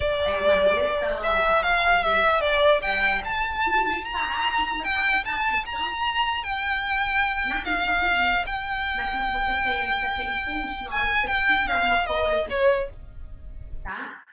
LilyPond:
\new Staff \with { instrumentName = "violin" } { \time 4/4 \tempo 4 = 149 d''2. e''4 | f''4 e''4 d''4 g''4 | a''2 ais''2 | g''4 a''4 ais''2 |
g''2. f''4~ | f''4 g''2.~ | g''2. gis''4 | g''4 f''4 dis''4 cis''4 | }